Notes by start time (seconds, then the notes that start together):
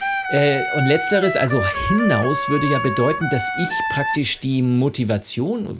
0.00 G5
0.24 F#5
1.21 E5
1.49 D5
1.74 C#5
1.98 D5
2.23 C#5
3.20 F#5
3.69 A5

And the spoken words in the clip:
Äh, und letzteres, also hinaus, würde ja bedeuten, dass ich praktisch die Motivation,